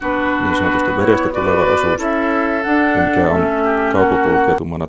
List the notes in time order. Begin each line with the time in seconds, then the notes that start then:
0.00 B3 D4 F#4 B4
0.99 E4 C#5
1.32 F#4 B4 D5
1.96 C#4 E4 A4 E5
2.62 D4 F#5
3.28 A3 C#4 E5
3.63 G4
3.95 A#3 F#4 F#5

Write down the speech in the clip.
niin sanotusti vedestä tuleva osuus ja mikä on kaukokulkeutumana